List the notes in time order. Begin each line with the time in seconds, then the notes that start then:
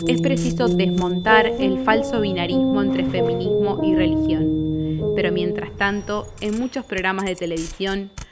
0.00 E3
0.60 F3
1.28 A#3
1.57 C4
1.90 C#4
2.50 C4
3.16 A#3
3.43 G#3
3.77 D#4
4.35 D#3
5.00 G#3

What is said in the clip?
Es preciso desmontar el falso binarismo entre feminismo y religión, pero mientras tanto, en muchos programas de televisión